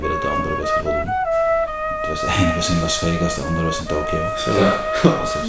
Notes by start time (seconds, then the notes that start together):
0.01 C#5
0.61 D#5
0.84 E5
1.05 F#5
1.24 E5
1.66 D#5
3.40 C#5
3.85 D#5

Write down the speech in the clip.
wil ik de andere wedstrijd wel doen. Het was, de ene was in Las Vegas, de andere was in Tokio. Ja. Dus het